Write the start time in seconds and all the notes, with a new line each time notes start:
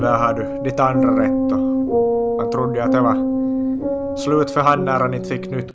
0.00 C#4
0.91 C4
1.89 A#3
2.83 C4
3.81 C#4
4.75 F#3